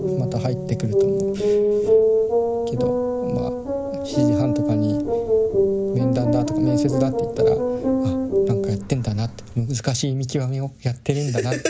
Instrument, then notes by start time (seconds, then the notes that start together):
tuba
0.00 F#3
0.90 G3
1.38 G#3
1.85 A3
2.29 A#3
2.76 B3
3.65 C#4
4.13 D4
5.07 A#3
5.26 A3
5.53 G3
5.98 C4
6.24 D4
6.45 D#4
6.66 D4
6.91 C4
7.12 A#3
7.37 A3
7.57 B3
7.83 C4
8.30 G3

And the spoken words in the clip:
また入ってくると思うけどまあ 7時半とかに 面談だとか面接だって言ったらあなんかやってんだなって難しい見極めをやってるんだな